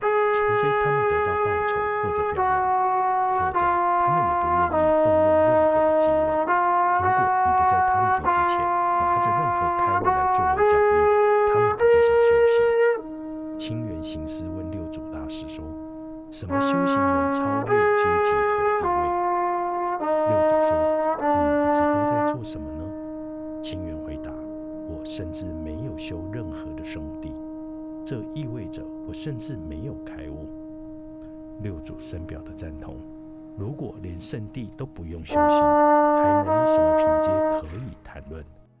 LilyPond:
\new Staff \with { instrumentName = "trombone" } { \time 4/4 \tempo 4 = 51 gis'2 fis'4 f'4 | dis'4. f'8 fis'4 f'4~ | f'8 fis'8 gis'4 ais'4 dis'4~ | dis'2 cis'4 gis'4 |
f'4 dis'4 d'4 dis'4~ | dis'1~ | dis'1~ | dis'2 d'4 dis'4 | }